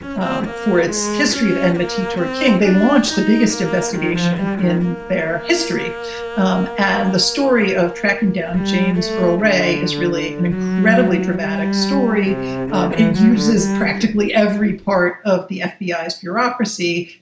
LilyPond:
\new Staff \with { instrumentName = "cello" } { \time 4/4 \tempo 4 = 137 cis'8 c'8 ais4 gis4 cis'4 | ais4 c'4 d'4 dis'4 | ais4 dis8 f8 g8 dis8 ais4~ | ais1~ |
ais2.~ ais8 g8~ | g8 a4 d2~ d8 | fis2 g2 | c4 d8 e8 fis8 d8 g4 | }